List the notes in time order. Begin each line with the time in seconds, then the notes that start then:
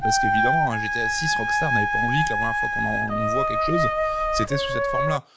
0.00 G5
0.69 G#5
3.08 D#5
4.48 C#5